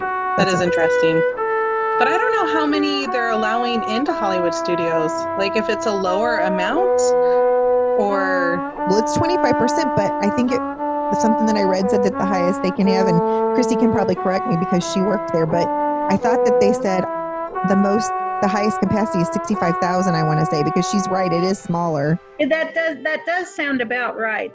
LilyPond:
\new Staff \with { instrumentName = "trombone" } { \time 4/4 \tempo 4 = 89 fis'4 b'4 a'2 | g'8 fis'4. e'2~ | e'4 dis'4 b2 | cis'4 d'2~ d'8 cis'8 |
d'4. b8 cis'4 a4~ | a4 fis'4 e'4 d'4 | b4 e'4 fis'2 | e'4 fis'2. | }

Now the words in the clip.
That's is interesting. But I don't know how many they're allowing into Hollywood Studios. Like if it's a lower amount, or well, it's twenty five percent, but I think it something that I read said that the highest they can have, and Chrissy can probably correct me because she worked there, but I thought that they said the most, the highest capacity is sixty five thousand. I want to say because she's right, it is smaller. That does that does sound about right.